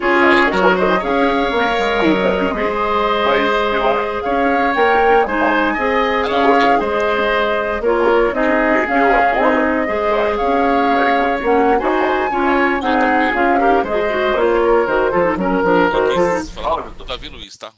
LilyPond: <<
  \new Staff \with { instrumentName = "flute" } { \time 4/4 \tempo 4 = 117 cis''4. dis''8 f''2 | dis''1~ | dis''16 f''4 g''4 gis''4.~ gis''16~ | gis''16 f''4 dis''2 cis''8.~ |
cis''16 dis''4 f''4 dis''4.~ dis''16~ | dis''16 f''2 fis''8. gis''4~ | gis''4 fis''4 f''4 dis''4 | cis''4 c''4 ais'4 c''4 | }
  \new Staff \with { instrumentName = "oboe" } { \time 4/4 gis'4 ais'8 c''8 cis''2~ | cis''4 c''2.~ | c''16 cis''2 c''4 dis''8.~ | dis''16 cis''4 c''2 ais'8.~ |
ais'16 gis'2. c''8.~ | c''16 cis''2~ cis''8. c''4 | cis''4 gis'4. ais'8 c''4~ | c''8 ais'4 a'8 ais'4. a'8 | }
  \new Staff \with { instrumentName = "clarinet" } { \time 4/4 f'4 fis'4 gis'4 ais'4~ | ais'4 gis'2.~ | gis'4~ gis'16 ais'4 dis'4 gis'8.~ | gis'2.~ gis'16 f'8.~ |
f'16 dis'4 cis'4 dis'4 gis'8.~ | gis'2~ gis'16 cis'8. fis'4 | f'4 dis'4 f'8 g'8 gis'8 fis'8 | f'4 fis'8 f'16 dis'16 cis'8 d'8 fis'8 f'16 dis'16 | }
  \new Staff \with { instrumentName = "bassoon" } { \time 4/4 cis'4 fis4 cis'4 ais8 gis8 | fis4 gis2.~ | gis16 cis'4 ais4 gis4 c'8.~ | c'16 cis'4 gis2 ais8.~ |
ais16 c'4 cis'4 c'4 gis8.~ | gis16 cis'2 ais8. dis'4 | cis'4 c'4 cis'4 gis4 | ais4 dis8 f8 fis8 f8 dis8 f8 | }
>>